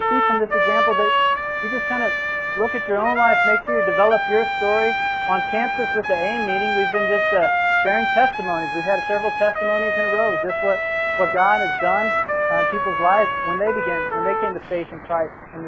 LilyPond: \new Staff \with { instrumentName = "trumpet" } { \time 4/4 \tempo 4 = 132 a'4 d''4 cis''4 d''4~ | d''2~ d''8 g'16 dis''16 f''4 | d''4 g''2.~ | g''4~ g''16 gis''4 g''4 dis''8.~ |
dis''16 f''4 g''4 gis''4.~ gis''16~ | gis''4 dis''2 e''4~ | e''4 fis''4 e''4 d''4 | cis''2 b'4 a'4 | }